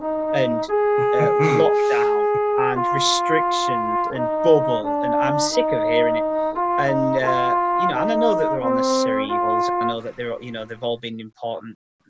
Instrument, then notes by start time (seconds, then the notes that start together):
trombone
0.00 D#4
0.68 G#4
2.75 F4
4.14 D#4
4.82 D4
5.51 D#4
6.54 F4
6.86 D#4
7.25 F4
7.93 D#4
8.60 C4
9.28 F4